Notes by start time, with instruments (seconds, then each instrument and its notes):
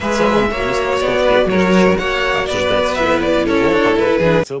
0.00 cello G#3, viola G#4, violin B4 E5
0.51 cello A#3, viola F#4, violin C#5
1.00 cello B3, violin D5
1.21 violin B4
1.45 cello F#3, violin A#4 C#5
1.97 cello A#3, violin C#5 F#5
2.46 cello B3, violin B4 D5
2.94 viola E4, violin E5
3.21 violin D5
3.44 cello C#4, violin A4 C#5
3.71 cello D4
3.96 cello E4, violin B4
4.18 cello E3, viola D4, violin G#4